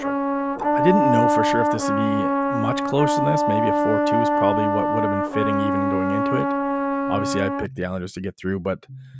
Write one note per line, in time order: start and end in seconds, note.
0.00 0.59 C#4
0.63 1.78 D4
1.78 2.95 C#4
2.97 5.30 D4
5.30 7.65 C#4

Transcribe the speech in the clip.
trouble. I didn't know for sure if this would be much closer than this. Maybe a 4 2 is probably what would have been fitting even going into it. Obviously, I picked the Islanders to get through, but